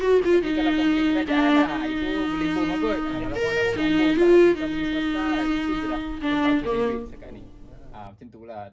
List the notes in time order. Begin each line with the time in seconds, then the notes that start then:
0.00 F#4
0.24 F4
0.42 D#4
1.28 D4
1.67 D#4
3.34 A#4
3.76 D#4
4.16 F4
4.54 D#4
6.21 D4
6.64 A#3